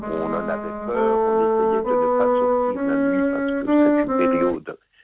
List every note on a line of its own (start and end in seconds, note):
0.00 0.91 G#3
0.93 1.83 A3
1.83 2.74 B3
2.74 3.64 C#4
3.65 4.07 D4
4.07 4.52 C4